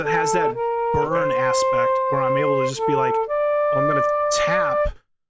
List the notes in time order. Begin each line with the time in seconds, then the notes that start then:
0.00 A4
0.53 A#4
1.09 C5
2.73 A4
3.27 D5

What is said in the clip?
it has that burn aspect where I'm able to just be like, well, I'm going to tap